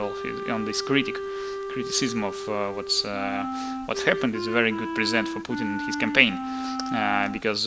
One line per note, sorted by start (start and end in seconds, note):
0.00 3.10 G4
3.11 3.89 C4
3.90 4.29 G4
4.30 4.66 F4
4.66 5.44 E4
5.45 6.23 D4
6.24 7.41 C4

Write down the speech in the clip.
all his, on this critic criticism of uh, what's uh, happened is a very good present for Putin and his campaign, uh, because